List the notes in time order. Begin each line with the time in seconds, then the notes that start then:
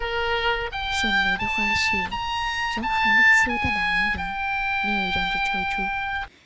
0.00 A#4
0.72 G5
1.38 A5
2.11 A#5
2.82 A5
3.49 G#5
4.17 G5